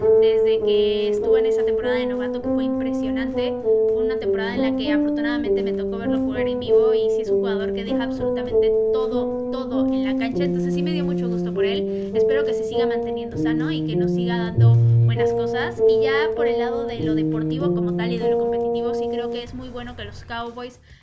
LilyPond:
\new Staff \with { instrumentName = "tuba" } { \time 4/4 \tempo 4 = 99 a4 gis4 a4 b4 | c'4. b8 a4 g8 c'8 | d'4 g4 c'8 b8 a4 | g4 c'8 b8 a4 b4 |
c'4 f2 g4 | a4 ais4 dis4 f4 | ais,4 ais4 a4 ais4 | dis4 f4 ais2 | }